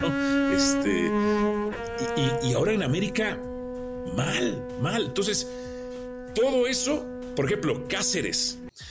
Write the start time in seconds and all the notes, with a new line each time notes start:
0.00 C#4
0.85 G#3
1.75 A#3
2.59 B3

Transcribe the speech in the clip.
¿no? Este, y, y- y ahora en América, mal, mal. Entonces, todo eso, por ejemplo, Cáceres.